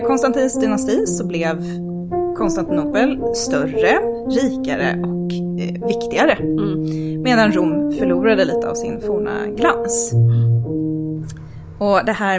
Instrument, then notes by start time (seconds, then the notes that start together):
tuba
0.00 A#3
0.53 C4
1.05 F3
2.11 F4
2.39 E4
2.68 D4
2.91 C4
3.20 A#3
3.46 C4
3.73 A3
3.98 A#3
4.25 C4
4.78 F3
5.81 A#3
6.39 D#3
7.45 D#4
7.69 D4
7.98 C4
8.49 A#3
9.01 G#3
9.58 A#3
10.10 A#2
10.65 D#3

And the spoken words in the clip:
Konstantins dynasti så blev Konstantinopel större, rikare och eh, viktigare. Medan Rom förlorade lite av sin forna glans. Och det här